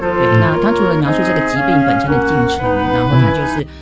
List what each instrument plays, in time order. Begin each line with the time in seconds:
0.00 bassoon F3, clarinet F4, oboe A4, flute C5
0.51 bassoon A#3, oboe A#4, flute C#5
1.00 bassoon C4, clarinet D#4, oboe G#4, flute D#5
1.52 clarinet C#4, bassoon C#4, flute F5
2.05 bassoon A#3, oboe F#4, flute F#5
2.58 bassoon B3, clarinet D#4, oboe B4
3.09 bassoon E3, clarinet E4, flute G#5
3.37 clarinet D#4